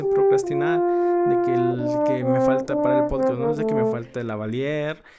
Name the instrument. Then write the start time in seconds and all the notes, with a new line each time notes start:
horn
0.00 G4
0.42 F4
1.78 D4
2.20 C4
2.67 D4
3.13 C4
3.36 A#3
3.55 A3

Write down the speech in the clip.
en procrastinar, de que, el, que me falta para el podcast, ¿no? Es de que me falta el lavalier,